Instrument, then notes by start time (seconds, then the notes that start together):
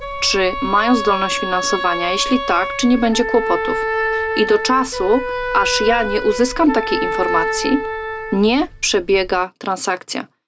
oboe
0.00 C#5
3.11 A4
4.92 B4
6.67 A4